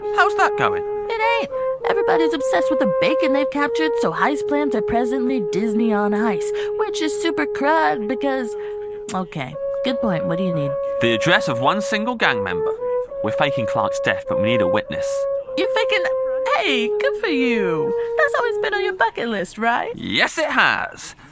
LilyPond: \new Staff \with { instrumentName = "horn" } { \time 4/4 \tempo 4 = 101 gis'2 cis''8 c''8 ais'4 | c''2 ais'4 gis'4~ | gis'1~ | gis'1 |
cis''1~ | cis''8 b'8 a'8 b'8 cis''2 | c''4 cis''4 c''2 | gis'4 ais'2 gis'8 fis'8 | }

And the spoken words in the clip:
How's that going? It ain't. Everybody's obsessed with the bacon they've captured, so heist plans are presently Disney on ice, which is super crud because. Okay, good point. What do you need? The address of one single gang member. We're faking Clarke's death, but we need a witness. You're faking. Hey, good for you. That's always been on your bucket list, right? Yes, it has.